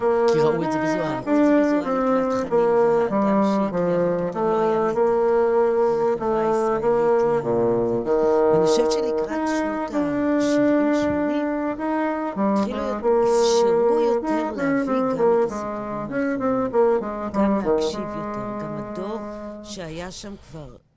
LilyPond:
\new Staff \with { instrumentName = "bassoon" } { \time 4/4 \tempo 4 = 97 ais4 dis'4 d'4 c'4 | ais4 g4 f4 a4 | ais2 a4 ais4 | ais,4 dis2 dis'4 |
d'2. dis'4 | g8 gis8 ais2 dis'8 cis'8 | c'8 ais8 gis4 cis'8 c'8 ais8 gis8 | g8 dis8 gis2. | }